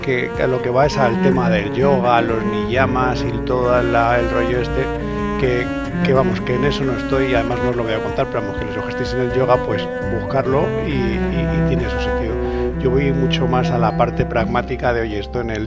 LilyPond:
\new Staff \with { instrumentName = "cello" } { \time 4/4 \tempo 4 = 132 ais2 gis8 fis8 f8 cis8 | fis8 dis8 gis4 cis2 | cis'4 c'4 ais4 gis4 | cis'4 f8 fis8 gis4 cis'4~ |
cis'8 b8 ais4 b2~ | b2. a4 | g8 fis8 e4 b4 b,4 | e1 | }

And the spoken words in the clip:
que lo que va es al tema del yoga, los niyamas y todo el rollo este que, que vamos, que en eso no estoy y además no os lo voy a contar, pero vamos, que estéis en el yoga, pues buscarlo y, tiene su sentido. Yo voy mucho más a la parte pragmática de, oye, esto en el